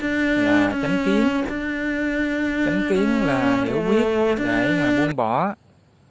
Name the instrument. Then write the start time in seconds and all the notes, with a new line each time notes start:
cello
0.00 D4
0.70 C#4
1.48 D4
2.95 C#4
3.67 A3
4.37 D4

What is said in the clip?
là chánh kiến. Chánh kiến là hiểu biết để mà buông bỏ.